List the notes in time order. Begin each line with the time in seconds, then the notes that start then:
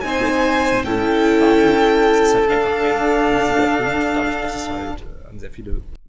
0.00 C4 D#4 C5 G#5
0.83 C#4 E4 A4 G5
2.47 D4 F5